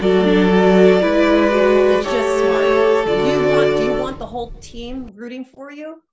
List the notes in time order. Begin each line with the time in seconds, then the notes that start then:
0.00 F#3 F#4 A4 D5
0.24 D4
0.49 F#4
1.01 G#3 E4 B4
1.50 F#4
2.03 A3 G4 A4 C#5
3.05 D3 F#4 D5